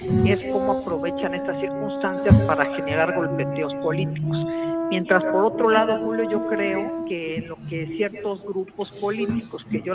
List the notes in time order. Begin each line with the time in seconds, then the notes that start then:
0.00 F#4
0.41 C4
0.82 C#4
4.22 E4
5.05 D#4
5.48 E4
5.68 D#4
5.89 E4